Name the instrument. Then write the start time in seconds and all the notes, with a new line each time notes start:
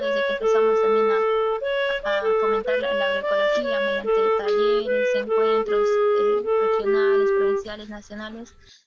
clarinet
0.00 C#5
0.40 A4
1.61 C#5
2.02 D5
2.21 A4
2.64 B4
2.82 C#5
3.22 D5
3.62 C#5
4.03 A4
4.41 G#4
4.84 B4
5.26 A4
5.65 G#4
6.43 A4
6.83 G4